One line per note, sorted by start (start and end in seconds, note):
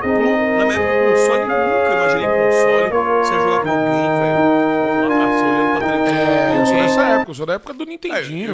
0.00 0.75 C4
0.00 0.73 D#4
0.00 0.36 G#4
0.00 1.46 D#5
0.38 0.74 A#4
0.73 1.47 G#3
0.73 2.90 G#4
0.73 1.47 C5
1.47 2.19 C#4
1.47 2.19 C#5
1.47 2.20 F5
2.19 2.89 G#3
2.19 2.90 C5
2.19 2.91 D#5
2.89 3.61 A#3
2.89 3.65 F4
2.89 6.52 A#4
2.89 3.63 C#5
3.61 4.33 D#3
3.61 5.07 D#4
3.61 5.09 G5
4.34 5.06 D#4
5.06 5.78 D4
5.06 5.79 F4
5.06 5.80 G#5
5.80 6.52 D#4
5.80 7.24 D#4
5.80 6.53 G5
6.52 7.24 C4
6.52 7.24 C5
6.52 7.24 A5